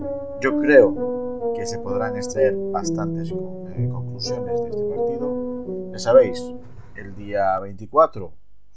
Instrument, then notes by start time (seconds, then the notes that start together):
tuba
0.00 C#4
0.47 D4
0.96 B3
1.40 A#3
1.87 B3
2.35 G3
2.81 E3
3.28 F#3
3.76 B2
4.25 B3
4.46 A#3
4.70 G#3
4.95 A#3
5.18 B3
5.65 F#3
6.11 B3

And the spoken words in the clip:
Yo creo que se podrán extraer bastantes eh, conclusiones de este partido. Ya sabéis, el día 24,